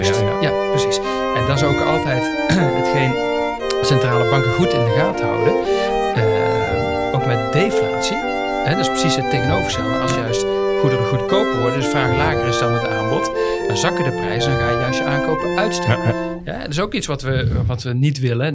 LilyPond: <<
  \new Staff \with { instrumentName = "violin" } { \time 4/4 \tempo 4 = 117 d''2 dis''4 f''4 | g''4 f''2 dis''4 | f''4 d''8 c''8 ais'4 d''8 dis''8 | f''2 e''4 f''4~ |
f''4 e''4 g''4 e''4 | d''2 e''4 f''4 | g''2 a''2 | g''2 a''2 | }
  \new Staff \with { instrumentName = "flute" } { \time 4/4 b'2 c''4 ais'4~ | ais'4 a'4 ais'4 c''4~ | c''4 ais'4 f'4 g'4 | a'4 g'2 a'4 |
g'2. c''4 | b'2 c''8 b'8 a'4 | d''4 c''4. ais'8 c''8 a'8 | d''4 c''2. | }
  \new Staff \with { instrumentName = "horn" } { \time 4/4 g'2. f'4 | dis'8 d'8 c'4 d'4 g'4 | f'4. dis'8 d'8 c'8 ais4 | c'4 d'4 c'2 |
d'4 c'4 d'4 e'8 f'8 | g'2. f'4~ | f'4 e'4 f'2~ | f'4 e'4 f'4 e'4 | }
  \new Staff \with { instrumentName = "tuba" } { \time 4/4 g2 c'4 d'4 | dis'4 f'4 ais2 | a4 ais4. a8 g4 | a4 ais2 a4 |
b4 c'4 b4 c'4 | g2 c'4 d'8 c'8 | ais2 a8 g8 f4 | ais4 c'4 f2 | }
>>